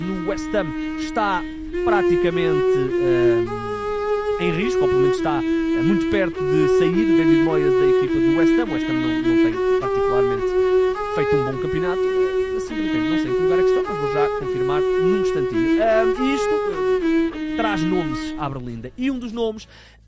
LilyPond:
\new Staff \with { instrumentName = "viola" } { \time 4/4 \tempo 4 = 104 dis'2. f'4 | fis'4 f'4 gis'2 | fis'4 e'2 fis'4 | e'4 fis'4 e'4 dis'4 |
e'8 fis'8 g'4 fis'4 gis'4 | fis'2 dis'4 fis'4 | gis'4 fis'2 e'8 fis'8 | gis'4 fis'8 e'8 dis'2 | }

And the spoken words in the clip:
no West Ham está praticamente em risco, ou pelo menos está eh, muito perto de sair David Moyes da equipa do West Ham. O West Ham não, não tem particularmente feito um bom campeonato. Eh, assim de repente, não sei em que lugar é que estão, mas vou já confirmar num instantinho. E isto traz nomes à Berlinda. E um dos nomes